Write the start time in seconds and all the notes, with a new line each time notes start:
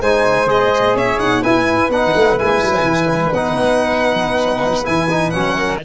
0.00 G#3 D#4 C5 G#5
0.47 G#4 D#5
0.94 C#4 C#5 E5
1.18 D#4 F#5
1.42 E4 B4 G#5
1.89 B3 D#4 F#5
2.14 A3
2.38 G#3 E4 G#5
2.63 F#3
2.81 E3
3.33 B3 D#4 F#5
4.84 E3 E4 G#5
5.10 D#4
5.30 F#3 C#4 F#5
5.57 A#4